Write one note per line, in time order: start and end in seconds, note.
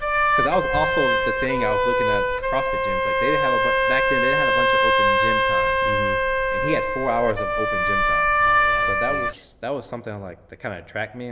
0.00 0.49 D5
0.50 1.48 C5
1.48 2.41 B4
2.41 7.33 C5
7.35 9.32 D5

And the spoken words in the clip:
because I was also the thing I was looking at CrossFit gyms. Like they didn't have a bu- back then. They didn't have a bunch of open gym time Mm-hmm. and he had four hours of open gym time. Oh, yeah, So that huge. was that was something like that kind of attract me.